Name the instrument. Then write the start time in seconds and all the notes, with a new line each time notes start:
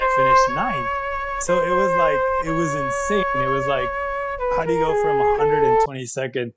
flute
0.00 C5
0.47 C#5
1.47 C5
2.45 C#5
4.38 B4
4.65 A#4
4.88 G#4
5.38 A4